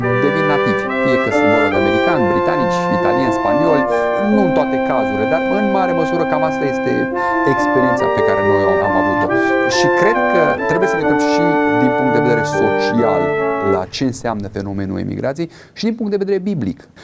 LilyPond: <<
  \new Staff \with { instrumentName = "trumpet" } { \time 4/4 \tempo 4 = 139 d''2 e''4 f''4 | g''4 a''2.~ | a''4 g''2.~ | g''1~ |
g''8 a''2 ais''4.~ | ais''8 a''4 g''4 a''4 g''8~ | g''8 a''8 g''8 fis''2~ fis''8~ | fis''4 g''4 e''2 | }
  \new Staff \with { instrumentName = "horn" } { \time 4/4 b'2 c''4 d''4 | c''1 | d''2 c''2~ | c''1~ |
c''4. d''2~ d''8~ | d''2 c''4. d''8~ | d''8 a'2.~ a'8~ | a'4 ais'4 a'4. g'8 | }
  \new Staff \with { instrumentName = "trombone" } { \time 4/4 g'2. a'4 | g'4 f'2.~ | f'2 e'2~ | e'1~ |
e'8 f'2 g'4.~ | g'8 f'4 g'4 f'4.~ | f'8 e'4 d'2~ d'8~ | d'2. cis'4 | }
  \new Staff \with { instrumentName = "tuba" } { \time 4/4 g2 c'4 d'4 | e'4 f'4 f4 f'8 e'8 | d'8 c'8 ais4 c'2~ | c'1~ |
c'8 f'8 e'8 d'8 c'8 ais8 a8 g8~ | g8 d'4 e'4 f'4 b8~ | b8 cis'4 d'2~ d'8 | d4 g4 a2 | }
>>